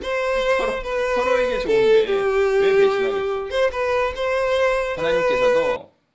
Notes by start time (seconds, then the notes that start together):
0.02 C5
0.83 B4
1.67 A4
2.06 G4
3.50 C5
3.72 B4
4.15 C5
4.96 B4